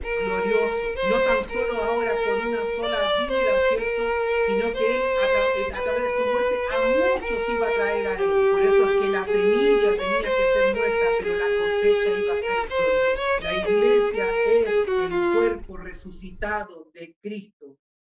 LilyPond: \new Staff \with { instrumentName = "violin" } { \time 4/4 \tempo 4 = 123 ais'2 c''4 ais'4~ | ais'4.~ ais'16 d''4 c''4 ais'16~ | ais'4.~ ais'16 c''2 b'16~ | b'4.~ b'16 c''4 ais'4~ ais'16~ |
ais'8. g'2~ g'16 gis'4~ | gis'8 cis''8 c''4 ais'4 gis'4~ | gis'4. ais'8 c''4 cis''8 dis''8 | gis'4 ais'4 gis'8 fis'8 f'4 | }